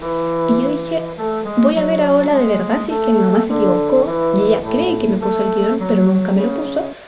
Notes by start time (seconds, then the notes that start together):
0.00 E3
1.17 A3
1.44 G#3
1.75 F#3
2.31 G#3
2.88 A3
3.48 D3
4.05 E3
4.61 A2
5.19 A3
5.78 F#3
6.35 C#3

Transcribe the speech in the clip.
Y yo dije, voy a ver ahora de verdad si es que mi mamá se equivocó y ella cree que me puso el guion, pero nunca me lo puso,